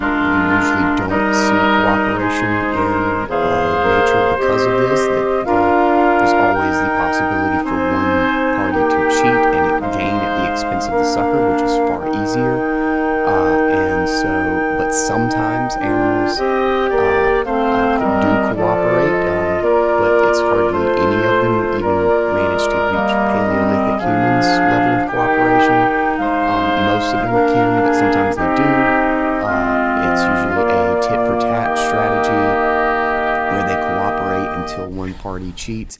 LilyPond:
<<
  \new Staff \with { instrumentName = "flute" } { \time 4/4 \tempo 4 = 55 ais'4 dis''4 c''4 f''4 | dis''4 f''4 g''4 gis''4 | g''4 f''2 g''4~ | g''1 |
f''8 dis''8 d''8 dis''8 d''4 c''4 | d''4 dis''4 f''4 g''4 | f''2 dis''2 | d''4 dis''2. | }
  \new Staff \with { instrumentName = "oboe" } { \time 4/4 f'4 ais'4 gis'8 ais'8 c''4~ | c''4 ais'2 c''4 | g'4 c''4 ais'2~ | ais'2. dis''8 d''8 |
c''8 ais'8 a'4 ais'4 c''4 | ais'2 gis'4 g'4 | c''4 ais'8 gis'8 g'4 f'4~ | f'4 g'2. | }
  \new Staff \with { instrumentName = "clarinet" } { \time 4/4 d'4 dis'2 gis'4 | g'4 f'4 dis'2~ | dis'2 d'4 dis'4~ | dis'2~ dis'8 f'8 g'4 |
c'4 f'2.~ | f'4 ais8 c'8 d'4 dis'4~ | dis'4 d'4 dis'4 c'4 | ais1 | }
  \new Staff \with { instrumentName = "bassoon" } { \time 4/4 gis4 g4 gis4 e,8 ais8 | c'4 d'4 dis'4 c'4 | ais4 gis4 ais4 dis4~ | dis2 dis'8 d'8 c'8 ais8 |
a8 g8 f4 ais4 a4 | ais8 gis8 g4 f4 dis4 | gis4 ais4 c'4 gis8 f8 | ais8 ais,8 dis2. | }
>>